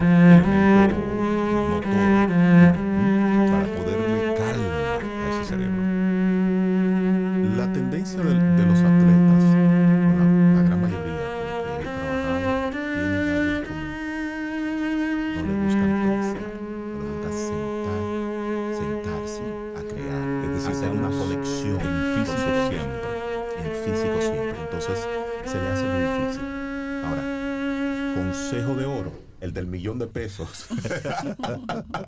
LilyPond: \new Staff \with { instrumentName = "cello" } { \time 4/4 \tempo 4 = 66 f8 g8 gis4 g8 f8 g4 | a4 ais8 gis8 fis2~ | fis4 f2. | ais4 c'4 d'4 dis'4~ |
dis'4 g4 gis2~ | gis2 cis2 | cis'8 c'8 ais4 a4 ais4 | c'4 cis'2. | }